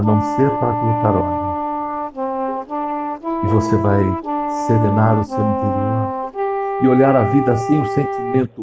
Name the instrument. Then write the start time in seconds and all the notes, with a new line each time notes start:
saxophone
0.00 D4
2.12 C4
2.66 D4
3.19 E4
4.22 D4
5.26 C4
6.33 G4